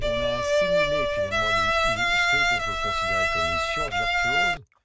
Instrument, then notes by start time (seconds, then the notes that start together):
violin
0.01 D5
1.31 E5
1.96 F5
2.59 E5
3.90 F5